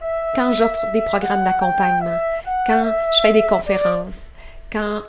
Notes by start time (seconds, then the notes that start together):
0.00 E5
1.20 F#5
1.60 G5
2.00 E5
2.44 F#5
2.82 E5
3.65 D5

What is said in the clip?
quand j'offre des programmes d'accompagnement, quand je fais des conférences, quand